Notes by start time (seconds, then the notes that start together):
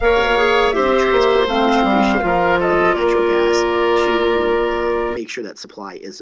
0.00 A#3 A#4 C#5 F5
0.37 G#4
0.71 C4 G4 C5 E5
1.11 A#3
1.47 A3 C4 F5
1.83 G3
2.20 F3 F4 A#4
2.59 A4 D#5
2.94 A#3 A#4 D5